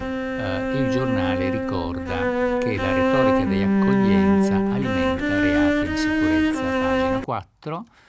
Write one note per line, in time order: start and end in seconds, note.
0.00 2.06 C4
2.06 2.75 B3
2.77 3.45 C4
3.45 4.83 G3
4.84 5.18 C4
5.19 5.86 D4
5.86 6.54 D#4
6.54 7.23 C4